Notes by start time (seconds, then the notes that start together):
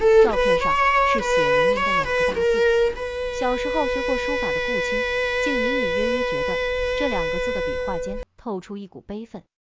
0.00 A4
0.32 B4
0.60 C#5
1.19 B4
1.76 C#5
2.04 B4
2.35 A#4
2.95 B4